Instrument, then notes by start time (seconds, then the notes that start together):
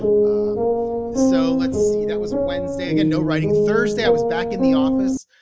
tuba
0.00 G#3
0.56 A#3
1.14 C4
1.73 G#3
2.31 C#4
2.86 D#3
3.42 G#3
4.03 A#3
4.58 C4